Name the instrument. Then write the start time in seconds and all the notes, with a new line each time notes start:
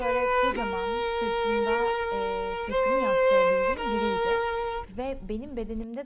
violin
0.00 B4
0.56 A#4
2.69 C5
3.76 A#4